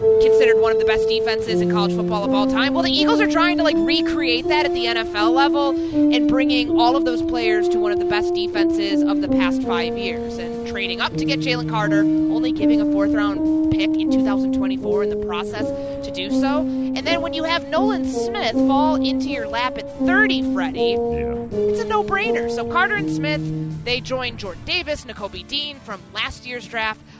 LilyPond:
\new Staff \with { instrumentName = "tuba" } { \time 4/4 \tempo 4 = 81 a2 f4 c'4 | d'4 e'4 f'4 e'4 | d'4 e'4 f'4. e'8 | d'8 c'8 ais2 dis4 |
dis'4 d'4 dis'4 c'4 | gis4 cis'4 c'4 cis'4 | c'8 ais8 c'4 cis'4 c'4 | ais4 gis4 ais4 dis4 | }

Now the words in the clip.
considered one of the best defenses in college football of all time. Well, the Eagles are trying to like recreate that at the NFL level and bringing all of those players to one of the best defenses of the past five years and trading up to get Jalen Carter, only giving a fourth round pick in 2024 in the process to do so. And then when you have Nolan Smith fall into your lap at 30, Freddie, Yeah. it's a no-brainer. So Carter and Smith, they joined Jordan Davis, Nakobe Dean from last year's draft.